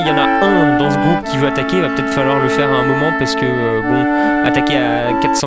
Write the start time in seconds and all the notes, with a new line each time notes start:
0.00 C#4 E4 A4 G5
0.42 D4 F#5
0.82 G3 B4 G5
1.21 A3 C#4 A4 E5
3.80 D4 F#5
4.81 G5
5.03 C#4 E4 A5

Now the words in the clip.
il y en a un dans ce groupe qui veut attaquer, il va peut-être falloir le faire à un moment parce que euh, bon, attaquer à 400